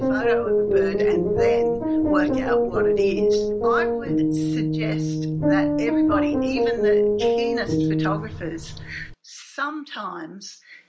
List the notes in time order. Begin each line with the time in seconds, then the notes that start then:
0.00 C4
0.21 A#3
0.44 G#3
0.69 G3
0.93 G#3
1.13 F3
1.24 G#3
1.36 A#3
1.80 D#4
2.05 D4
2.29 C4
2.46 A#3
2.74 G#3
2.95 G3
3.15 G#3
3.60 A#3
4.05 D#3
5.42 D4
5.87 D#4
6.10 D4
6.33 C4
6.56 A#3
6.77 G#3
7.20 A#3
7.68 D#3